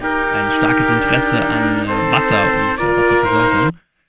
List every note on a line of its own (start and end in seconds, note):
0.00 0.92 D#4
0.00 2.77 D#4
0.00 1.85 G4
0.00 1.86 A#4
0.96 1.86 D4
1.86 2.77 C4
1.86 2.78 A4
1.86 2.77 C5
2.77 3.70 A#3
2.77 3.25 F4
2.77 3.70 A#4
2.77 3.23 D5
3.24 3.70 D#4
3.24 3.70 C5